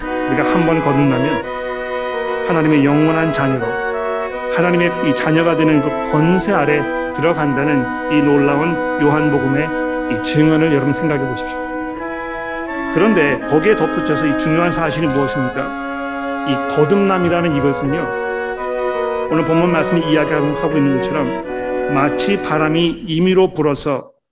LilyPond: <<
  \new Staff \with { instrumentName = "clarinet" } { \time 4/4 \tempo 4 = 84 b'4. cis''8 dis''2 | e''4 fis''8 e''8 dis''2 | e''8 fis''8 g''4 fis''2~ | fis''1~ |
fis''8. gis''4 a''4 gis''4~ gis''16~ | gis''4 fis''8. f''2~ f''16~ | f''4 fis''4 dis''4 e''8 dis''8 | cis''2 b'2 | }
  \new Staff \with { instrumentName = "flute" } { \time 4/4 fis'4 gis'8 ais'8 b'2~ | b'4 cis''4 b'2 | a'4 b'2.~ | b'1~ |
b'4.~ b'16 cis''4 dis''4~ dis''16~ | dis''8. c''4 cis''2~ cis''16~ | cis''2 b'2~ | b'4 ais'4 fis'2 | }
  \new Staff \with { instrumentName = "cello" } { \time 4/4 dis'4 e'4 fis'2 | gis'4 fis'2. | e'2 dis'2~ | dis'1~ |
dis'8. e'2 dis'4~ dis'16~ | dis'8. gis'2.~ gis'16~ | gis'4 fis'2 e'8 fis'8 | gis'4 fis'8 e'8 d'2 | }
  \new Staff \with { instrumentName = "bassoon" } { \time 4/4 b4 e4 b4 ais4 | gis4 ais4 b2 | c'4 b2.~ | b1~ |
b8. e'4 cis'4 c'4~ c'16~ | c'8. gis4 cis'2~ cis'16~ | cis'8 b8 ais4 b8 ais8 gis8 fis8 | e4 fis4 b,2 | }
>>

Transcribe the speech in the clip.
우리가 한 번 거듭나면 하나님의 영원한 자녀로 하나님의 이 자녀가 되는 그 권세 아래 들어간다는 이 놀라운 요한복음의 이 증언을 여러분 생각해 보십시오. 그런데 거기에 덧붙여서 이 중요한 사실이 무엇입니까? 이 거듭남이라는 이것은요. 오늘 본문 말씀이 이야기하고 있는 것처럼 마치 바람이 임의로 불어서